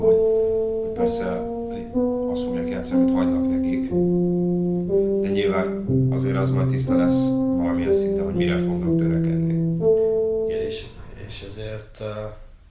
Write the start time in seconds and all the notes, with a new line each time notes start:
0.00 A3
0.97 A#3
1.94 B3
2.91 C4
3.90 F3
4.88 G3
5.87 C3
6.87 C4
7.84 G3
8.34 F3
8.83 E3
9.80 A3